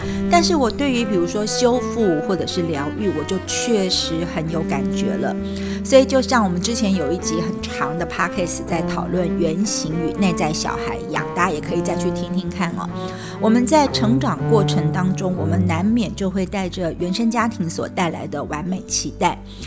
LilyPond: \new Staff \with { instrumentName = "double bass" } { \time 4/4 \tempo 4 = 121 g2 c'4 b8 a8 | b4 c'8 d'8 dis'4 b4 | c'4 g2.~ | g4. c'8 b8 a4 b8~ |
b8 c'4 f4 g4 c'8 | ais8 a4 ais4 dis4 f8~ | f2 fis4 g4 | c4 d2 g,4 | }